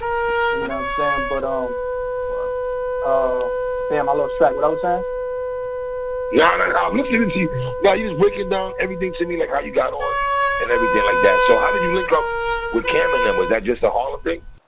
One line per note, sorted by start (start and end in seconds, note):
0.00 0.69 A#4
0.69 1.41 C#5
1.41 9.98 B4
9.99 10.68 C#5
10.68 12.10 B4
12.10 12.81 A#4
12.83 13.55 B4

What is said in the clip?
You know what I'm saying? But um, uh, damn, I lost track. What I was saying? No, no, no. I'm listening to you. Now you just breaking down everything to me, like how you got on and everything like that. So how did you link up with Cam and them? Was that just a Harlem thing?